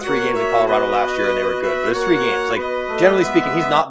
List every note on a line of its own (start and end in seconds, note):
0.00 0.66 A#3
0.00 3.16 F#4
0.00 0.67 C#5
0.00 0.32 F#5
0.35 0.66 E5
0.66 1.92 B3
0.66 1.92 B4
0.66 1.62 D#5
1.63 1.92 E5
1.92 2.55 A#3
1.92 2.55 C#5
1.92 2.56 F#5
2.55 2.86 B3
2.55 3.81 B4
2.55 3.20 D#5
2.88 3.19 A3
3.18 3.82 G#3
3.18 3.81 B3
3.18 3.82 E5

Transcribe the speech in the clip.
three games in Colorado last year and they were good, but it's three games. Like generally speaking, he's not